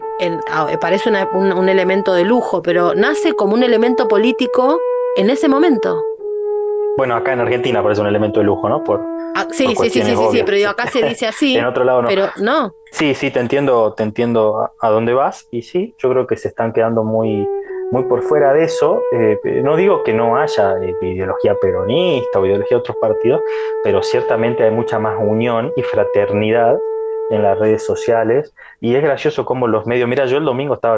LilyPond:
\new Staff \with { instrumentName = "horn" } { \time 4/4 \tempo 4 = 68 a'2. gis'4 | a'4 b'4 a'4 gis'4 | fis'4 e'2 fis'4 | a'1~ |
a'2.~ a'8 g'8 | fis'4 b'4 a'2 | b'2 a'2~ | a'4 b'4 a'2 | }